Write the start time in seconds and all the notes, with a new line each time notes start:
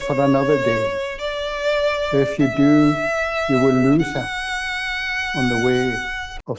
0.00 C#5
1.19 D5
2.39 E5
3.99 F#5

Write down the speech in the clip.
for another day. If you do, you will lose out on the way of